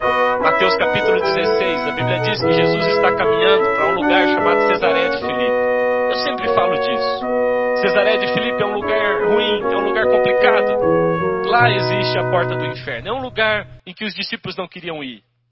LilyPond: <<
  \new Staff \with { instrumentName = "trumpet" } { \time 4/4 \tempo 4 = 150 dis''4 e''4 fis''4 g''8 fis''8~ | fis''2 e''2 | cis''8 d''8 e''4 fis''4 e''4 | fis''4 dis''2. |
cis''2 dis''2~ | dis''2 cis''4 b'4 | cis''4 dis''2 cis''4~ | cis''4 b'2. | }
  \new Staff \with { instrumentName = "horn" } { \time 4/4 b'4. ais'8 b'2~ | b'4. a'8 gis'4 b'4 | a'4. g'8 fis'4 b'4 | cis''4 b'2. |
cis''2 b'2~ | b'2 gis'2 | fis'2 gis'2 | fis'1 | }
  \new Staff \with { instrumentName = "trombone" } { \time 4/4 fis'4 e'4 dis'4 e'4~ | e'4 dis'4 b4 e'4~ | e'2 d'2 | cis'4 fis'2.~ |
fis'1~ | fis'2 e'4 dis'4 | cis'4 b2. | ais4 dis'2. | }
  \new Staff \with { instrumentName = "tuba" } { \time 4/4 b4 cis'4 b8 a8 g8 a8 | b4 b,4 e4 gis4 | a4 cis'4 d'4 gis4 | ais4 b2. |
ais2 b2~ | b2 cis'4 gis4 | ais4 b4 gis4 e4 | fis4 b,2. | }
>>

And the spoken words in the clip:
Mateus capítulo 16, a Bíblia diz que Jesus está caminhando para um lugar chamado Cesareia de Filipe. Eu sempre falo disso. Cesareia de Filipe é um lugar ruim, é um lugar complicado. Lá existe a porta do inferno. É um lugar em que os discípulos não queriam ir.